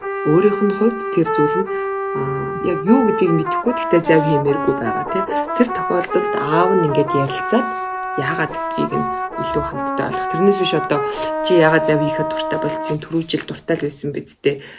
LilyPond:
\new Staff \with { instrumentName = "trombone" } { \time 4/4 \tempo 4 = 148 g'2. a'4 | g'2. a'4 | g'8 f'8 e'4 d'4 cis'4 | fis'8 e'8 d'8 e'8 fis'4 gis'4 |
a'4 dis'8 f'8 fis'2~ | fis'4 e'4 fis'4 e'4 | cis'4 fis'2 gis'8 dis'8~ | dis'1 | }